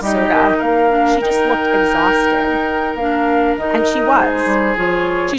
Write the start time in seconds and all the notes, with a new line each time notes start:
0.00 G3 D#4 G4 D#5
0.32 D#3
0.57 A#3 A#4 F5
0.89 D4
1.19 D#3 D#4 G5
2.41 D#4
2.94 A#3 D4 F5
3.57 D#3 D#4 D#5
4.13 G#3 C5
4.19 G#4
4.45 G3
4.76 F3 F4 C#5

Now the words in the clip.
soda. She just looked exhausted. And she was. She